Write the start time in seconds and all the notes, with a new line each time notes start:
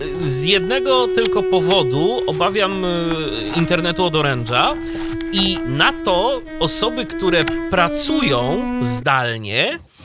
0.00 F#4
2.59 D#4
4.54 E4
6.45 D#4
7.09 E4
7.75 D4
8.05 C#4
8.38 B3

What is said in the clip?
z jednego tylko powodu obawiam internetu od Orange'a i na to osoby, które pracują zdalnie,